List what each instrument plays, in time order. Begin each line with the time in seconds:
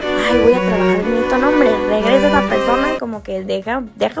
0.00 cello B3, viola D4, violin F#4 D5
0.26 viola E4, violin B4
0.51 cello F#3, viola F#4, violin C#5
0.72 violin A#4
1.00 cello B3, viola D4, violin F#4 B4
1.98 cello G3, viola G4, violin B4 D5
2.49 cello C4, violin C5 D#5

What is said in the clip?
ay, voy a trabajar en esto, no, hombre, regresa esa persona, como que deja, deja,